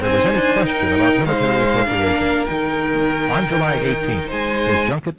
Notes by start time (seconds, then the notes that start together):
0.00 C4 D#4 C5 G#5
0.34 D4
0.59 D#4 A#4 G5
1.25 G#3 C5 F5
1.86 A#3 D4 A#4
2.45 D#3 D#4 G5
4.27 G#3 C5 G#5